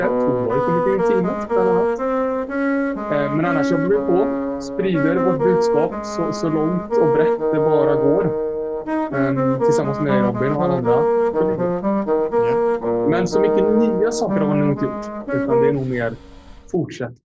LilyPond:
\new Staff \with { instrumentName = "bassoon" } { \time 4/4 \tempo 4 = 122 b,4 b4 ais8 gis8 ais4 | c'4 cis'4 gis4 cis'4 | cis2 cis'8 c'8 ais4 | gis2 ais4 dis4~ |
dis2 dis'8 cis'8 c'8 ais8 | gis8 g8 gis8 f8 ais4 dis8 f8 | g8 dis8 ais4 ais,4 dis4~ | dis4 g4 gis4 cis'8 ais8 | }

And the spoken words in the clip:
här. Tove har ju kommit in i teamet bland annat. Eh, men annars jobbar vi på. Sprider vårt budskap så, så långt och brett det bara går. Um, tillsammans med dig Robin och alla andra kollegor. Ja. Men så mycket nya saker har vi nog inte gjort. Utan det är nog mer fortsätt